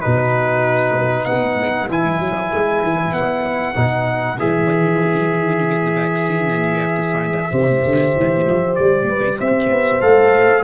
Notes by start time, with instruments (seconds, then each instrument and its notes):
0.00 tuba B2, trombone D#4, horn F#4, trumpet B4
1.25 tuba B3, horn B4, trumpet F#5
1.89 tuba E3, trombone E4, trumpet G#5
2.19 tuba F#3
2.53 tuba G#3
2.83 tuba E3
3.12 tuba B3, trumpet F#5
3.74 tuba B2, trombone D#4
4.38 tuba E3, trombone G#4, trumpet E5
7.51 tuba C3, trombone G4, horn C5
7.84 tuba D3
8.16 tuba E3
8.46 tuba F3
8.75 tuba G3, trumpet D5
9.07 horn B4
9.38 tuba C4, horn C5, trumpet E5
9.70 tuba B3
10.01 tuba A3, trombone A4, trumpet F5